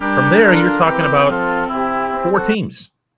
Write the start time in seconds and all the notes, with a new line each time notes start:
0.00 G3 D4 G4 A#4
0.40 D3 F4
0.83 E3 C4 G4
1.28 F3 F4 A4
1.67 C3 E4 G4
2.11 C4
2.32 F#4 A4